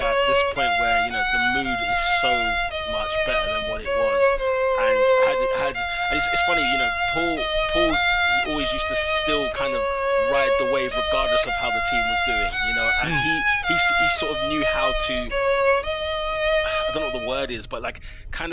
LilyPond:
\new Staff \with { instrumentName = "violin" } { \time 4/4 \tempo 4 = 110 cis''4 f''4 fis''4 f''4~ | f''4 dis''2 cis''4 | c''2~ c''8 f''4.~ | f''4. dis''4 f''4 dis''8~ |
dis''4. cis''2~ cis''8 | dis''4 f''2 fis''4 | gis''4 f''4 dis''2 | cis''4 dis''2. | }